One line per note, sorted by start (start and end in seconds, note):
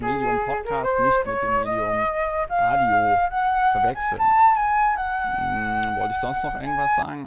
0.01 0.63 G#4
0.64 0.83 A#4
0.83 1.24 C5
1.25 1.64 C#5
1.64 2.47 D#5
2.49 3.29 F5
3.29 3.91 F#5
3.94 4.15 G#5
4.18 4.55 A5
4.55 4.96 G#5
4.96 6.62 F#5
6.64 7.03 G#5